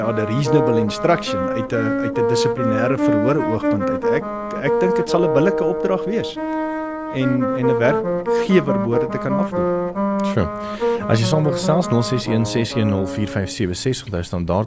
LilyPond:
\new Staff \with { instrumentName = "bassoon" } { \time 4/4 \tempo 4 = 142 gis4 dis4 gis4 c'4 | cis'4 ais4 c'4 d'4 | dis'8 d'8 c'8 ais8 gis4 ais4 | dis2. dis'4~ |
dis'4 cis'8 c'8 ais8 a8 f8 ais8 | gis8 g8 dis8 gis8 g8 f4 g8~ | g8 gis4 ais8 gis8 fis8 f8 fis8 | gis4 gis,4 cis2 | }